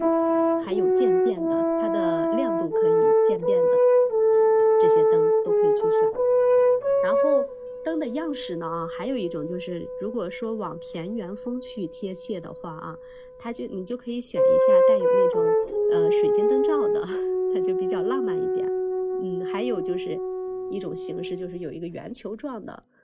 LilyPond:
\new Staff \with { instrumentName = "horn" } { \time 4/4 \tempo 4 = 88 e'4 fis'4 e'2 | a'4 b'4 a'2 | gis'8 a'8 b'4 cis''4 b'4~ | b'1~ |
b'1~ | b'4 c''4 b'8 a'8 gis'4~ | gis'4 fis'2.~ | fis'1 | }